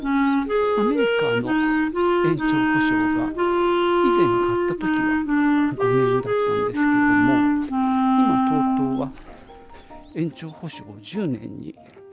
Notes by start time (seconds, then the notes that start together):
0.00 C#4
0.46 G#4
0.94 A#4
1.43 D#4
1.92 F4
2.36 D#4
3.35 F4
4.77 D#4
5.24 D4
5.76 G4
6.23 G#4
6.72 D4
7.67 C4